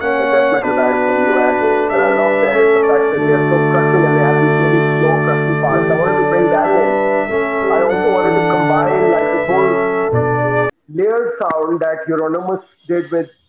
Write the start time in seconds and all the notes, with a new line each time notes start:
0.00 A#3 C#4 C#5 F#5
0.60 B3 D4 F#4 B4
1.60 A3
1.89 G3 B4 E5
2.52 A3 C#4 A4
2.82 D5
3.14 D3 A3 F#4
5.68 E3 G4
5.99 F#3 D4 A4
6.63 G3 B4 E5
7.26 A3 C#4 A4
7.61 G3
7.89 F#3 D4 F#5
8.21 E3
8.52 D3
8.84 A3 E5
9.16 B4
9.46 F#3 C#4 A4
10.11 B2 D4 D5
10.41 G#4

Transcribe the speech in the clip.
the death metal band from US, and I love their, the fact that they're so crushing and they have these really slow crushing parts. I wanted to bring that in. I also wanted to combine like this whole layered sound that Euronymous did with